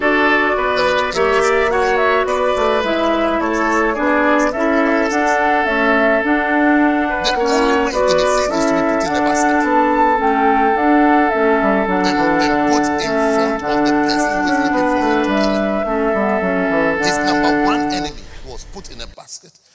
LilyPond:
<<
  \new Staff \with { instrumentName = "flute" } { \time 4/4 \tempo 4 = 106 d''2 e''4 fis''8 e''8 | d''4 e''4 cis''4 d''4 | e''4 fis''4 e''4 fis''4~ | fis''2 d''4 e''4 |
fis''4 a''4 g''4 fis''4 | e''4 fis''2 e''4 | fis''2. e''4~ | e''2 fis''2 | }
  \new Staff \with { instrumentName = "oboe" } { \time 4/4 a'4 b'4 cis''8 d''8 cis''4 | b'2 a'4 gis'4 | a'1~ | a'8 b'8 cis''4 b'4 a'4~ |
a'1~ | a'1~ | a'2 b'2 | a'1 | }
  \new Staff \with { instrumentName = "clarinet" } { \time 4/4 fis'2 g'4 fis'4~ | fis'4 e'2 d'4 | e'4 d'4 a4 d'4~ | d'4 cis'4 fis'4 e'4 |
d'2 cis'4 d'4 | cis'4 d'2 cis'4 | d'1 | cis'8 b8 cis'4 d'2 | }
  \new Staff \with { instrumentName = "bassoon" } { \time 4/4 d'4 b4 ais2 | b8 a8 gis4 a4 b4 | cis'4 d'4 cis'4 d'4~ | d'4 ais4 b4 cis'4 |
d'4 b4 a4 d'4 | a8 g8 fis8 e8 d4 a4 | d4 d'8 cis'8 b8 a8 g4 | a8 g8 fis8 e8 d2 | }
>>